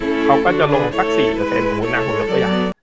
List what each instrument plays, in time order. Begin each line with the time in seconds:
0.00 cello A3, viola C#4, violin E4 A4
0.45 cello D3, viola D4, violin F#4
0.69 violin G#4 B4
0.91 cello A3, viola E4, violin A4 C#5
1.34 cello G#3, violin B4
1.81 cello A3, violin A4 C#5
2.05 cello G#3
2.27 cello F#3, viola A3, violin D5
2.49 viola B3